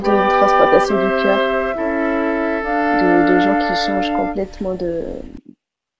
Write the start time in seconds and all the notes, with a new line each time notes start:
0.00 B3 G4 D5 G5
0.87 C4 C5 E5
1.74 C#4 E4 A4
2.62 D4 F5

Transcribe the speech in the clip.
d'une transplantation du cœur, de, gens qui changent complètement de,